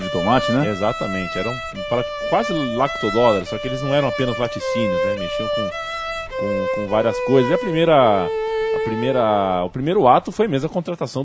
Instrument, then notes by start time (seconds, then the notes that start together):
violin
0.00 D5
0.59 E5
1.75 D5
2.85 E5
3.45 D5
4.59 C5
5.16 D5
5.71 E5
6.30 C5
6.87 B4
7.98 A4